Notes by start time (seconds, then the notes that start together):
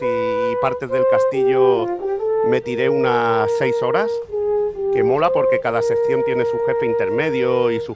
0.00 B4
0.88 C5
1.32 G4
1.76 F4
2.00 G4
2.19 A4
2.63 A#4
4.29 G#4
4.74 G4
5.19 C5
5.63 A#4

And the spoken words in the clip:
y, partes del castillo, me tiré unas seis horas, que mola porque cada sección tiene su jefe intermedio y su